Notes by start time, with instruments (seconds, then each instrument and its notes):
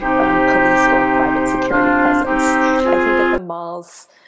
0.00 bassoon C3, clarinet D#4, oboe G4, flute C5
1.69 clarinet D4, oboe F4
2.24 bassoon C4, clarinet D#4, oboe G4
2.83 clarinet F4, oboe G#4